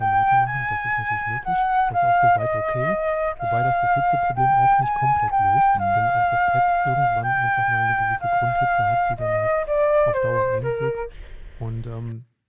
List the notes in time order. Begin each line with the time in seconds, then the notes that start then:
0.00 G5
0.46 G#5
1.43 F#5
1.92 F5
2.37 D#5
3.38 F5
4.35 G5
4.81 G#5
5.31 G5
5.78 F5
7.23 G5
8.20 F5
9.17 D#5
9.66 D5
10.13 C5
10.62 A#4